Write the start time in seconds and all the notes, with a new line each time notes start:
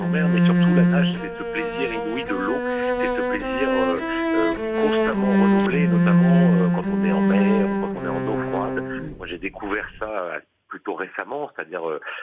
0.00 F3
1.16 A#3
2.27 B3
3.40 C4
3.99 E4
4.55 A3
5.13 G3
5.71 F3
6.82 G3
7.94 C3